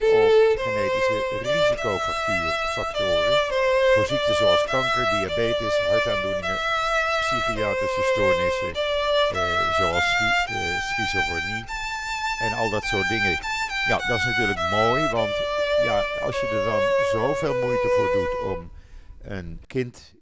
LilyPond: \new Staff \with { instrumentName = "violin" } { \time 4/4 \tempo 4 = 103 a'4 c''4. d''8 e''4~ | e''4 d''4 c''4 d''4 | e''4 d''2 e''4~ | e''4 c''2 d''4 |
e''4 f''4 g''2 | a''2 g''4 a''8 g''8 | fis''4 e''4 d''2 | cis''2 b'2 | }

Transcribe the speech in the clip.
op genetische risicofactoren voor ziekten zoals kanker, diabetes, hartaandoeningen, psychiatrische stoornissen, eh, zoals eh, schizofrenie en al dat soort dingen. Ja, dat is natuurlijk mooi, want ja, als je er dan zoveel moeite voor doet om een kind